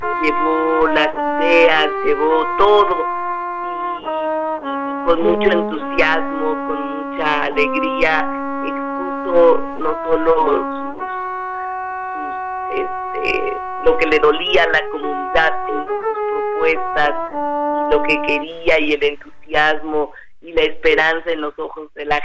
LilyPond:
\new Staff \with { instrumentName = "trombone" } { \time 4/4 \tempo 4 = 104 f'4. dis'8 d'4 g'4 | f'2. dis'4 | cis'4 gis4 cis'2~ | cis'4 c'4 cis'2~ |
cis'4 e'4 cis'4 fis'4~ | fis'1~ | fis'4 gis'4 fis'4. gis'16 a'16 | gis'4 fis'8 e'8 d'2 | }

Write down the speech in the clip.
llevó las ideas, llevó todo y, y- con mucho entusiasmo, con mucha alegría, expuso no solo sus, sus este, lo que le dolía a la comunidad, sus propuestas y lo que quería y el entusiasmo y la esperanza en los ojos de la